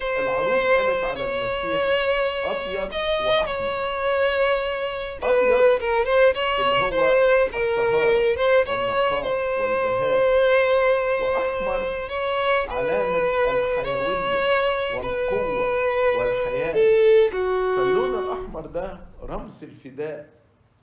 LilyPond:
\new Staff \with { instrumentName = "violin" } { \time 4/4 \tempo 4 = 104 c''2 cis''2~ | cis''4 dis''4 cis''2~ | cis''4 b'4 ais'8 c''8 cis''4 | c''4 ais'4. c''8 cis''4 |
c''1~ | c''4 cis''4 b'2 | cis''2 b'2~ | b'4 a'4 fis'2 | }